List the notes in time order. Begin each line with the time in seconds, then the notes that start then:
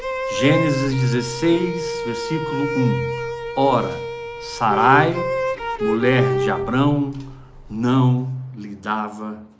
0.00 C5
0.91 A#4
4.67 G4
5.12 C5
5.58 A#4
5.79 G#4
5.99 G4